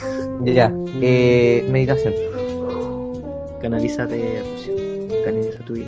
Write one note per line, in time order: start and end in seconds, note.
0.01 0.45 C4
0.45 0.92 F3
0.92 1.38 C3
1.41 1.85 G3
1.85 2.32 A3
2.32 3.23 B3
3.23 3.69 C#4
3.73 4.18 D4
4.18 4.64 B3
4.65 5.08 G3
5.08 5.54 A3